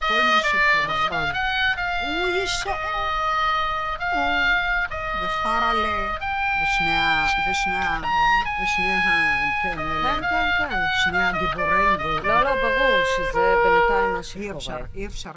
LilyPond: \new Staff \with { instrumentName = "oboe" } { \time 4/4 \tempo 4 = 135 dis''4 d''4 dis''8 f''8 fis''4 | f''2 dis''2~ | dis''4 f''2 dis''4~ | dis''2 g''2~ |
g''2 ais''4 gis''4~ | gis''2 dis''4 f''4 | fis''4 f''8 dis''8 d''4 dis''8 d''8 | c''2 ais'2 | }